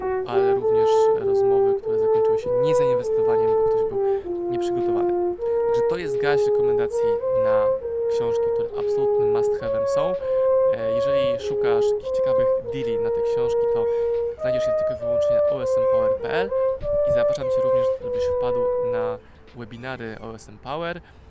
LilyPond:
\new Staff \with { instrumentName = "horn" } { \time 4/4 \tempo 4 = 100 fis'8 g'8 a'4 g'4 a'4 | b'4 a'4. g'8 f'4~ | f'4 ais'4 gis'4. ais'8 | c''4 ais'4. gis'4. |
cis''4 c''4 cis''4 gis'4 | c''4 ais'2. | dis''4 d''4 c''4 ais'8 c''8 | d''4 c''4 b'2 | }